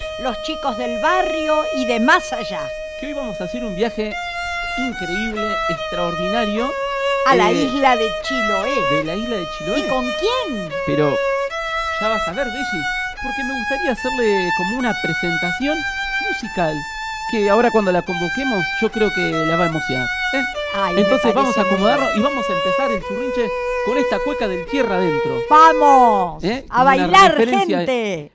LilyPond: \new Staff \with { instrumentName = "violin" } { \time 4/4 \tempo 4 = 73 dis''1~ | dis''4 f''4 fis''8 e''8 dis''4 | cis''4 dis''4 e''8 cis''8 dis''4~ | dis''4 cis''4 e''4 fis''4 |
gis''4 a''4 fis''4 g''4 | a''2 g''4 fis''8 e''8 | fis''4 d''4 cis''8 d''16 e''16 cis''4 | b'2 ais'4 b'4 | }